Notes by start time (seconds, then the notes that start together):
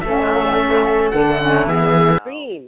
0.00 A3 C#4 A4 E5
1.11 D3 D4 F#5
1.39 C#4
1.66 E3 B3 G#4 E5